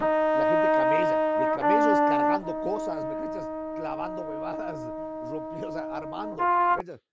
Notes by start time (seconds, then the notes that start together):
0.00 D#4
1.61 D4
2.40 D#4
6.38 F4